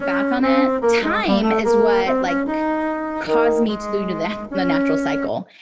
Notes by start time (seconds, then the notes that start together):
0.00 C#4
0.41 C4
0.81 A#3
1.01 G#3
1.27 G3
1.42 A3
1.64 A#3
2.05 C4
2.25 C#4
2.46 D#4
3.26 D#3
3.66 G#3
4.49 C#4